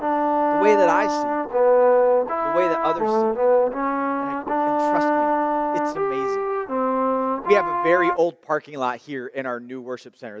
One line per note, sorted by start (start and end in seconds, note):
0.00 1.48 D4
1.52 2.26 B3
2.28 2.98 E4
2.98 3.34 A3
3.34 3.71 B3
3.72 4.46 C#4
4.48 5.95 D4
5.95 6.68 G4
6.68 7.42 C4
7.45 8.17 F4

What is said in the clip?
the way that I see Him, the way that others see Him. And, I, and trust me, it's amazing. We have a very old parking lot here in our new worship center.